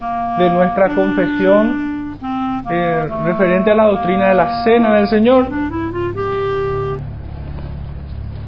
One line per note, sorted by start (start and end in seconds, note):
0.00 0.85 A#3
0.85 2.16 D4
2.20 2.63 C4
2.63 3.07 A#3
3.07 3.91 A3
3.91 5.23 A#3
5.28 5.49 C4
5.49 5.69 D4
5.69 5.91 E4
5.91 6.13 F4
6.14 6.99 G4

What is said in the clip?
de nuestra confesión eh, referente a la doctrina de la cena del Señor.